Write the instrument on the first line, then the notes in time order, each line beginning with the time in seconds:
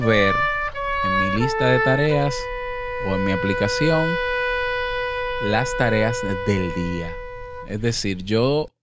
oboe
0.00 D5
0.74 C#5
1.39 A4
2.09 B4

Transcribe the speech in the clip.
ver en mi lista de tareas o en mi aplicación las tareas del día. Es decir, yo